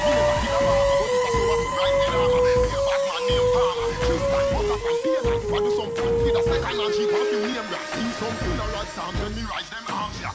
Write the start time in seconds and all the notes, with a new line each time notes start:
0.00 D5
0.43 C#5
1.05 B4
1.25 A#4
1.68 C#5
2.10 B4
2.70 C#5
3.13 B4
3.73 A#4
3.96 B4
4.17 C#5
4.56 G#4
4.80 A#4
5.01 C5
5.21 A#4
5.41 G#4
5.83 A#4
6.69 G#4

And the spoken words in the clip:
Me never kill a barber, but if I show up, right the armor. Be a bad man named Palmer. Tristan, walk up and pay a. What do some food with a second and cheap and few name rats. See some funeral psalms when me rise them arms ya.